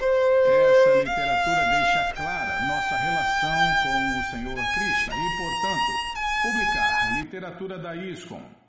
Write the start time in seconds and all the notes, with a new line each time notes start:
0.00 C5
1.05 F5
2.15 G5
4.55 G#5
5.10 A#5
6.15 G#5